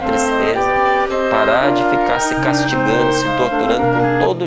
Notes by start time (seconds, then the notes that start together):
0.00 A3 C4 C5 F5
0.28 D#5
0.52 B3 G4 D5 G5
1.09 C4 C5 D#5
1.60 D4 F4 A#4 F5
2.12 D#4 G5
2.44 D4
2.69 C4 C5
2.96 A#3
3.22 G#3 F5
3.49 A3 D4
3.61 C4
3.74 A#3 D4 A#4
4.02 G#4